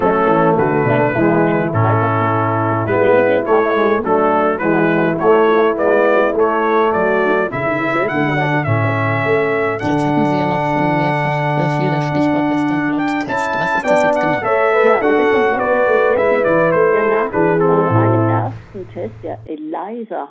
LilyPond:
<<
  \new Staff \with { instrumentName = "trumpet" } { \time 4/4 \tempo 4 = 104 a'4 b'2 a'4~ | a'4 b'4 cis''4 a'4 | b'4 cis''4 d''4 cis''4 | d''4 e''4 fis''4 e''4~ |
e''4 fis''2.~ | fis''2~ fis''8 g''8 a''4 | g''8 fis''8 e''4 fis''4 d''4 | e''8 d''8 c''4 b'8 a'4. | }
  \new Staff \with { instrumentName = "horn" } { \time 4/4 cis'4 fis'8 d'8 e'2~ | e'2. d'4 | e'1 | fis'4 a'2.~ |
a'1~ | a'1 | d''4 cis''8 b'8 a'4 b'4~ | b'4. a'8 gis'4 e'4 | }
  \new Staff \with { instrumentName = "trombone" } { \time 4/4 a2 gis4 cis'4~ | cis'4 b4 a8 gis8 a4 | gis4 a4 b4 a4~ | a4 e'4. d'8 cis'4~ |
cis'4 d'2.~ | d'2. e'4 | d'4 a'4 fis'2 | e'2 d'8 c'4. | }
  \new Staff \with { instrumentName = "tuba" } { \time 4/4 fis8 e8 d8 b,8 e4 a,4~ | a,4 gis4 a4 fis4 | e4 a4 gis4 a4 | fis4 cis4 d4 a,4 |
a4 d2.~ | d4 d'2 cis'4 | b4 a4 d'8 cis'8 b8 a8 | gis8 e8 a4 e4 a,4 | }
>>